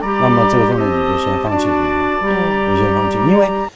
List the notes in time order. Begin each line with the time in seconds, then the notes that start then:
0.00 G3 G4 D5 A#5
0.75 C4 D#5 A5
1.50 D4 F#4 D5
2.20 G3 G4 A#5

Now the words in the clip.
那么这个重量你就先放弃今天，嗯，就先放弃，因为